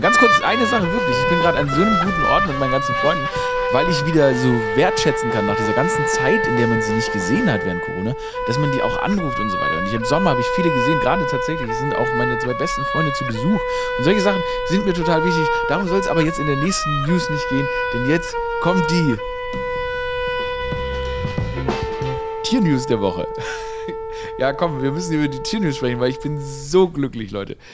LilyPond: \new Staff \with { instrumentName = "oboe" } { \time 4/4 \tempo 4 = 72 d''8 cis''8 b'4 e''8 d''8 cis''4 | b'4 a'2.~ | a'2 b'4 cis''4 | b'2 a'4 cis''4 |
b'2 ais'4 b'8 cis''8 | dis''8 b'4. ais'4 b'4~ | b'2 a'2~ | a'1 | }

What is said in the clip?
Ganz kurz, eine Sache wirklich. Ich bin gerade an so einem guten Ort mit meinen ganzen Freunden, weil ich wieder so wertschätzen kann nach dieser ganzen Zeit, in der man sie nicht gesehen hat während Corona, dass man die auch anruft und so weiter. Und ich, im Sommer habe ich viele gesehen, gerade tatsächlich sind auch meine zwei besten Freunde zu Besuch. Und solche Sachen sind mir total wichtig. Darum soll es aber jetzt in der nächsten News nicht gehen, denn jetzt kommt die Tiernews der Woche. ja, komm, wir müssen über die Tiernews sprechen, weil ich bin so glücklich, Leute.